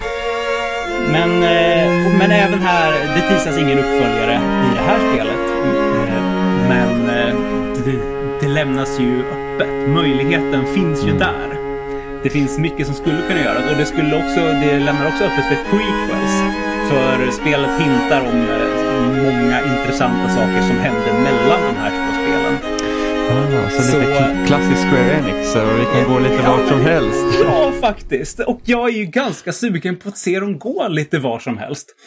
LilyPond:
<<
  \new Staff \with { instrumentName = "violin" } { \time 4/4 \tempo 4 = 69 f''2 gis''4 g''4 | f''4 dis''4 cis''4 dis''4~ | dis''4 f''2.~ | f''2. fis''4 |
f''4 g''4 gis''2 | fis''4 dis''4 f''4 fis''4 | f''4 fis''4 dis''4 f''4 | fis''4 dis''8 cis''8 dis''4 cis''4 | }
  \new Staff \with { instrumentName = "violin" } { \time 4/4 cis''4 c''2 cis''8 dis''8 | gis'4 ais'8 c''8 f'4 ais'4 | gis'1~ | gis'1~ |
gis'4 ais'4 b'8 cis''8 b'4 | ais'4 gis'2 ais'4 | b'4 ais'4 gis'2 | ais'4 gis'2. | }
  \new Staff \with { instrumentName = "viola" } { \time 4/4 ais'4 f'2~ f'8 dis'8 | cis'4. c'8 cis'2 | c'4 cis'2.~ | cis'2. dis'4 |
cis'2 dis'2 | cis'4 dis'4 cis'2 | gis'4 cis'4 dis'4 cis'4~ | cis'4. c'16 ais16 c'4 f'4 | }
  \new Staff \with { instrumentName = "cello" } { \time 4/4 ais4 a4 f4 ais8 c'8 | cis'4 g8 a8 ais8 gis8 fis4 | gis4 cis2.~ | cis2. c'4 |
cis'4 ais4 gis8 g8 gis4 | ais4 c'4 cis'4 fis4 | gis4 ais4 c'4 cis'4 | fis4 gis2 cis4 | }
>>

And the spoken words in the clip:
Men, eh, men även här, det teasas ingen uppföljare i det här spelet. Mm, eh, Men det, det lämnas ju öppet. Möjligheten finns ju Mm. där. Det finns mycket som skulle kunna göras och det, skulle också, det lämnar också öppet för prequels. För spelet hintar om eh, många intressanta saker som hände mellan de här två spelen. Ah, så lite kl- klassisk Square Enix, så vi kan Ja, gå lite ja, vart som det- helst. Ja, faktiskt. Och jag är ju ganska sugen på att se dem gå lite var som helst.